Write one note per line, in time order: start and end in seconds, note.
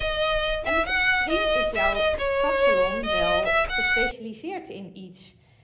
0.00 0.64 D#5
0.64 0.86 E5
0.86 1.28 F#5
1.28 1.72 D#5
1.75 1.94 E5
1.94 2.16 D#5
2.18 3.03 C#5
3.03 3.45 D#5
3.45 3.66 E5
3.69 4.11 F#5